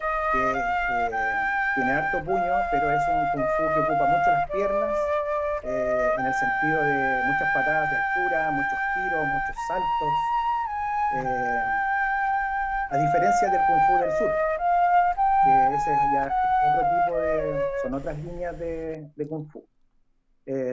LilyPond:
\new Staff \with { instrumentName = "flute" } { \time 4/4 \tempo 4 = 107 dis''4 f''4 g''2 | f''2 dis''4 f''4 | d''2 dis''4 g''4~ | g''1~ |
g''4 ais''2 gis''4 | g''2. f''4 | g''4 dis''4 f''4 g''4 | gis''4 fis''4 f''8 dis''8 cis''4 | }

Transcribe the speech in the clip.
que eh, tiene harto puño, pero es un Kung Fu que ocupa mucho las piernas, eh, en el sentido de muchas patadas de altura, muchos giros, muchos saltos, eh, a diferencia del Kung Fu del sur, que ese es ya es otro tipo de, son otras líneas de, de Kung Fu.